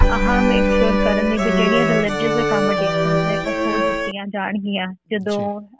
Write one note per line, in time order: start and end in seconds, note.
0.00 1.37 G3
0.00 1.36 D4
0.00 1.36 B4
0.00 0.68 G5
0.68 1.37 D5
1.36 1.71 F#3
1.36 2.05 G4
1.36 2.05 C#5
1.36 2.06 E5
1.74 2.06 E3
2.06 2.75 D3
2.06 2.76 A4
2.06 3.44 D5
2.06 2.75 F#5
2.75 3.44 E3
2.75 3.42 G4
2.75 4.11 G5
3.42 4.11 A3
3.42 4.11 E4
3.42 4.11 C#5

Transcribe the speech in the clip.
ਆਹ ਮੇਕ ਸ਼ੋਰ ਕਰਨ ਲਈ ਵੀ ਜਿਹੜੀਆਂ ਰਿਲੀਜੀਅਸ ਅਕਮੋਡੇਸ਼ਨਸ ਨੇ ਉਹ ਦਿੱਤੀਆਂ ਜਾਣਗੀਆਂ। ਜਦੋਂ